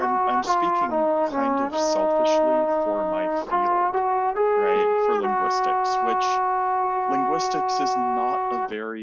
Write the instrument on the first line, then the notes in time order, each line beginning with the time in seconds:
trombone
0.00 F#4
0.46 F4
0.89 D#4
1.30 C#4
1.71 D#4
3.50 F4
3.93 F#4
4.35 G#4
5.22 F#4